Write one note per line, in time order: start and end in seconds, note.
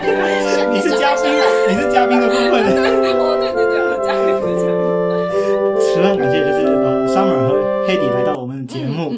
0.00 0.87 G3
0.00 0.88 D4
0.00 0.87 B4
0.00 0.43 G5
0.43 2.64 F5
0.87 1.75 A3
0.87 1.76 A4
0.87 1.74 C5
1.74 2.64 B3
1.74 3.51 G4
1.74 2.62 D5
2.64 3.08 C4
2.64 5.29 C5
2.64 3.53 E5
3.08 3.52 B3
3.51 3.96 A3
3.51 3.95 F4
3.51 3.96 F5
3.96 4.40 G3
3.96 4.41 G4
3.96 4.40 E5
4.40 5.30 F3
4.40 5.28 A4
4.40 6.16 D5
5.28 5.73 G3
5.28 7.93 G4
5.28 5.73 B4
5.73 6.17 A3
5.73 6.17 C5
6.16 6.60 B3
6.16 7.04 D5
6.16 6.60 G5
6.60 7.48 C4
6.60 7.50 E5
7.04 7.92 C5
7.48 8.35 G3
7.48 8.35 D5
7.93 8.35 F#4
7.93 8.35 B4